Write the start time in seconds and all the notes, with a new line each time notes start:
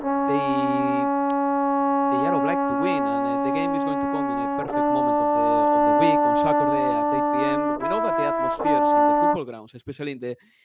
0.00 C#4
4.69 D4
7.80 E4
8.63 D4